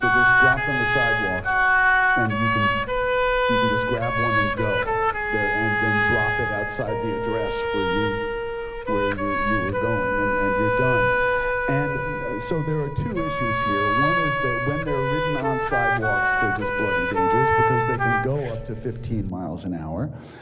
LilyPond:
\new Staff \with { instrumentName = "oboe" } { \time 4/4 \tempo 4 = 105 fis'4 gis'4. fis'4. | cis''4 b'2 cis''4 | b'8 a'8 gis'2. | ais'2.~ ais'8 b'8 |
cis''4 b'2.~ | b'2. cis''4~ | cis''2 b'4 a'8 g'8 | fis'4 b'4 a'4. g'8 | }